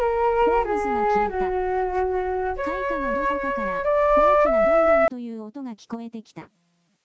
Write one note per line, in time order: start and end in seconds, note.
0.00 0.64 A#4
0.64 1.28 G#4
1.28 2.56 F#4
2.56 3.84 C#5
3.84 4.45 D5
4.45 5.08 E5